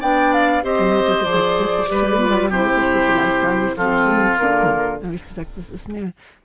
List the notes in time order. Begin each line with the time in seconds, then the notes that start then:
0.00 B3 D4 D5 G5
0.33 F5
0.62 C4 G4 C5 D#5
1.23 F3 G#4 D5
1.87 G3 G4 B4
2.18 F4
2.49 C3 E4 G4 C5
3.76 F3 C4 F4 A4
4.37 D3 A#3 A#4